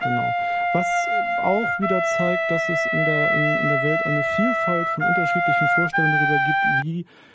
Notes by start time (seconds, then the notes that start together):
0.00 F5
1.81 E5
5.00 F5
5.92 G5